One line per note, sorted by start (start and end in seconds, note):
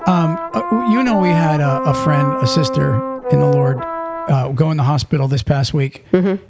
0.00 0.52 E4
0.52 1.06 F4
1.08 1.62 D4
1.62 3.22 C4
3.22 3.76 B3
3.78 4.32 E4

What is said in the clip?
Um, uh, you know, we had a, a friend, a sister in the Lord, uh, go in the hospital this past week, Mm-hmm.